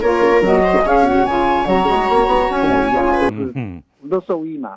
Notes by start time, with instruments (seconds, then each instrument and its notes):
0.00 bassoon A#3, saxophone F4, viola A#4, flute C#5
0.41 bassoon F#3, saxophone F#4, flute D#5
0.63 viola C5
0.84 bassoon C#4, saxophone G#4, viola C#5, flute F5
1.05 saxophone F#4, flute F#5
1.25 bassoon C#3, saxophone F4, flute G#5
1.65 bassoon F#3, saxophone F#4, flute A#5
1.88 bassoon G#3
2.09 bassoon A#3
2.27 bassoon B3
2.50 bassoon C#4, flute G#5
2.92 bassoon C#3, saxophone F4
3.12 viola B4